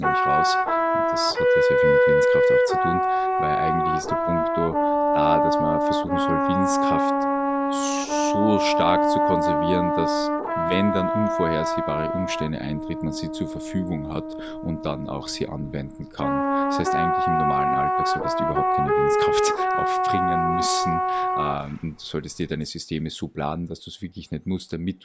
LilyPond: \new Staff \with { instrumentName = "trombone" } { \time 4/4 \tempo 4 = 89 fis'4 e'4 b'2 | fis'2 e'4 d'4~ | d'4 cis'2. | d'2.~ d'8 e'8~ |
e'2~ e'8 dis'4.~ | dis'1 | cis'4 fis'2 e'8 fis'8 | gis'4 fis'2. | }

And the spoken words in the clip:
nämlich raus. Und das hat ja sehr viel mit Willenskraft auch zu tun, weil eigentlich ist der Punkt da, dass man versuchen soll, Willenskraft so stark zu konservieren, dass wenn dann unvorhersehbare Umstände eintreten, man sie zur Verfügung hat und dann auch sie anwenden kann. Das heißt, eigentlich im normalen Alltag solltest du überhaupt keine Willenskraft aufbringen müssen. Ähm, du solltest dir deine Systeme so planen, dass du es wirklich nicht musst, damit